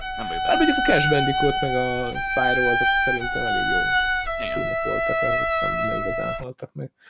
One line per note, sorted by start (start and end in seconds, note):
0.00 2.14 F#5
2.14 3.20 G5
3.20 4.26 F#5
4.26 6.40 E5